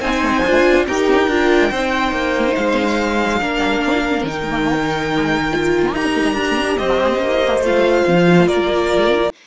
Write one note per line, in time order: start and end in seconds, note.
0.00 0.42 C4
0.00 0.44 D#4
0.00 0.85 C5
0.00 0.85 G#5
0.44 0.87 D4
0.44 0.87 F4
0.87 1.27 D#4
0.87 1.30 G4
0.87 1.70 A#4
0.87 2.55 G5
1.27 1.70 D4
1.27 1.72 F4
1.70 2.11 C4
1.70 3.40 D#4
1.70 3.39 C5
2.11 2.53 A#3
2.55 3.41 G#3
2.55 4.24 F5
3.40 4.23 A#3
3.40 4.24 D4
3.40 6.78 A#4
4.23 5.92 D#3
4.23 5.51 D#4
4.23 5.94 G5
5.51 5.93 F4
5.92 6.33 D#4
5.92 7.64 G4
5.92 6.77 A#5
6.33 6.75 D4
6.77 7.18 C4
6.77 8.47 C5
6.77 7.61 D#5
7.18 7.60 A#3
7.60 8.02 A3
7.60 9.30 F4
7.60 8.47 F5
8.06 8.47 F3
8.47 9.30 A#3
8.47 9.30 A#4
8.47 9.30 D5